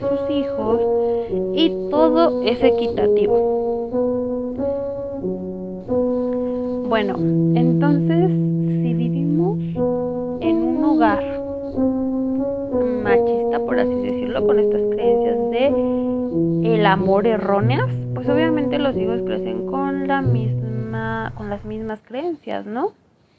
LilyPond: \new Staff \with { instrumentName = "tuba" } { \time 4/4 \tempo 4 = 92 cis'4 ais4 fis4 b4 | ais8 gis8 ais4 b4 cis'4 | fis4 b2 e4~ | e2. b4 |
e'8 dis'8 cis'4 c'4 cis'8 b8 | ais4 b4 gis4 ais4 | b4 e4 fis4 b,4 | b4 fis2 b,4 | }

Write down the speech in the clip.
sus hijos y todo es equitativo. Bueno, entonces si vivimos en un hogar machista, por así decirlo, con estas creencias de el amor erróneas, pues obviamente los hijos crecen con la misma con las mismas creencias, ¿no?